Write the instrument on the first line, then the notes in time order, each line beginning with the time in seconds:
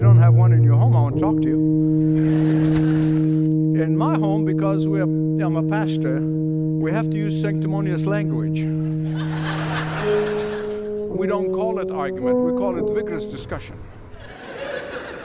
tuba
0.00 A#2
1.12 D#3
9.99 G#3
11.12 F#3
12.21 B3
12.78 G#3